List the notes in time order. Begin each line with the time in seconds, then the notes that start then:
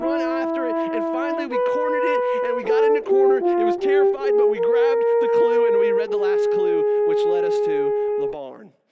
0.00 E4
1.49 B4
2.65 A4
3.06 G4
3.40 F4
3.78 G4
4.20 G#4
4.56 A#4
6.07 G#4